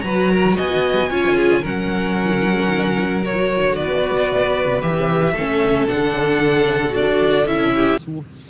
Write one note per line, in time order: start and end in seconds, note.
0.00 0.57 F#3
0.00 1.10 F#4
0.00 0.31 B4
0.00 0.53 A#5
0.31 0.56 A#4
0.56 1.10 B3
0.56 1.09 D#5
0.56 1.64 G#5
1.10 1.63 C#4
1.10 1.63 F4
1.10 1.35 C#5
1.35 1.61 G#4
1.61 3.77 F#3
1.61 3.22 C#4
1.61 3.73 A#4
1.61 3.24 F#5
3.23 4.81 F#4
3.23 3.75 C#5
3.75 4.82 B3
3.75 5.32 B4
3.75 4.81 D5
4.81 5.33 E3
4.81 5.34 G4
4.81 5.87 E5
5.32 5.87 A3
5.32 5.87 C#4
5.32 7.70 A4
5.87 6.93 D3
5.87 6.89 D4
5.87 6.94 F#5
6.89 7.46 D4
6.89 7.42 F#4
6.96 7.46 D5
7.46 7.98 C#4
7.46 7.98 E4
7.46 7.98 E5
7.74 7.98 G4